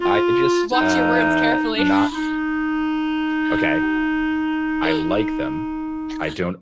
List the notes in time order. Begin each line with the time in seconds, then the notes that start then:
0.00 F4
0.69 D#4
1.74 D4
2.11 D#4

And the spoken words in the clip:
I just Watch your words uh, carefully. Not okay. I like them. I don't